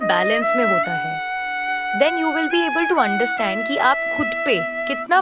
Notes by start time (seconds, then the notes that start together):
0.00 D#5
0.41 E5
0.84 F#5
2.50 G#5
2.96 F#5
3.38 E5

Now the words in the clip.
बैलेंस में होता है then you will be able to understand कि आप खुद पे कितना